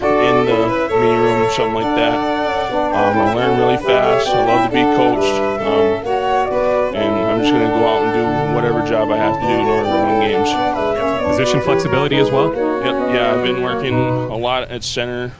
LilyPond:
<<
  \new Staff \with { instrumentName = "flute" } { \time 4/4 \tempo 4 = 134 d''4 e''2. | fis''2~ fis''8 g''4 fis''8~ | fis''8 e''4 g''4 fis''4 e''8~ | e''4. fis''4 d''4 e''8~ |
e''8 fis''2.~ fis''8 | a''2 g''4 fis''4 | e''4 d''4 cis''4 b'4 | cis''4 dis''4 cis''4 b'4 | }
  \new Staff \with { instrumentName = "violin" } { \time 4/4 a'4. b'8 cis''2 | d''2~ d''8 b'8 a'16 e''16 a'8~ | a'8 b'8 cis''8 d''8 e''8 a'4 b'8~ | b'8 a'4 cis''4 b'4 a'8~ |
a'1~ | a'4 d''8 cis''8 d''8 a'4 d''8 | b'8 cis''4 b'4 ais'8 gis'4 | fis'1 | }
  \new Staff \with { instrumentName = "saxophone" } { \time 4/4 fis'4 e'4 a'2~ | a'2 d'4 e'8 cis'8 | d'8 g'4 fis'8 e'8 d'4.~ | d'8 cis'4 fis'2 e'8~ |
e'8 d'2.~ d'8~ | d'8 e'8 fis'4 e'4 d'4~ | d'8 cis'8 d'8 fis'8 g'8 fis'8 dis'8 e'8 | dis'8 cis'4 b4 ais8 dis'4 | }
  \new Staff \with { instrumentName = "tuba" } { \time 4/4 d'4 cis'4 a2 | d'4. cis'8 b4 cis'8 a8 | d'8 g8 a8 b8 cis'8 d'4 g8~ | g8 a4 ais4 b4 cis'8~ |
cis'8 d'2 d4 d'8~ | d'8 cis'8 b8 a8 b8 cis'8 d'8 b8 | gis8 ais8 b4 e8 fis8 gis4 | ais4 b4 fis4 b,4 | }
>>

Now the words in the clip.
in the meeting room, something like that. Um, I learn really fast. I love to be coached. Um, and I'm just going to go out and do whatever job I have to do in order to win games. You have some position flexibility as well? Yep. Yeah, I've been working a lot at center.